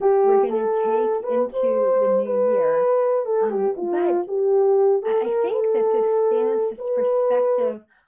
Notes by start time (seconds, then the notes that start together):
0.00 G4
0.49 A4
1.23 B4
1.52 C5
2.25 B4
3.25 A4
3.50 G4
3.77 F4
4.27 G4
5.02 A4
5.24 A#4
5.49 A4
6.78 B4